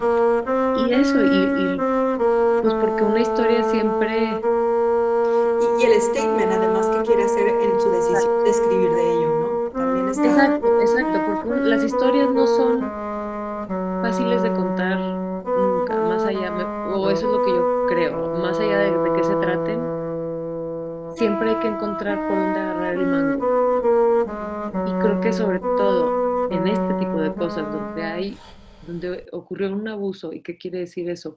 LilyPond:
\new Staff \with { instrumentName = "bassoon" } { \time 4/4 \tempo 4 = 68 ais8 c'8 cis'4 c'8 ais8 a4~ | a4 ais2 a4 | ais2. c'8 d'8 | ais8 dis'8 cis'8 b8 ais8 gis4 fis8~ |
fis4. b8 a8 gis8. e16 b8~ | b8 e2.~ e8 | e'4 dis'4 cis'8 b8 ais8 gis8 | fis4 b4 fis4 gis4 | }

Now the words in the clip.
y eso, y, pues porque una historia siempre... Y, el statement, además, que quiere hacer en su decisión de escribir de ello, ¿no? También está... Exacto, exacto, porque las historias no son fáciles de contar nunca, más allá, o eso es lo que yo creo, más allá de, de que se traten, siempre hay que encontrar por dónde agarrar el mango. Y creo que sobre todo en este tipo de cosas donde hay, donde ocurrió un abuso, ¿y qué quiere decir eso?